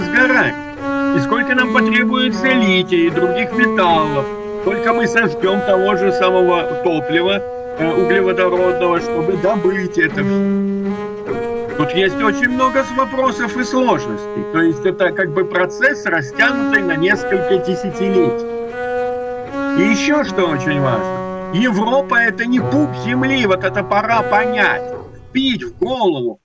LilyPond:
\new Staff \with { instrumentName = "double bass" } { \time 4/4 \tempo 4 = 77 d'4 cis'4 a4 fis4 | b8 a8 gis4 ais4 b4~ | b2 ais4 b8 ais8 | gis4 g4 gis8 ais8 b8 cis'8 |
dis'4 gis2.~ | gis4 cis'4 b4 ais4 | b4 cis'4 fis2~ | fis4 b,2 b4 | }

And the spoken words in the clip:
сгорания? И сколько нам потребуется лития и других металлов? Сколько мы сожгем того же самого топлива э, углеводородного, чтобы добыть это все? Тут есть очень много вопросов и сложностей. То есть это как бы процесс, растянутый на несколько десятилетий. И еще что очень важно. Европа– это не пуп земли, вот это пора понять. Впить в голову,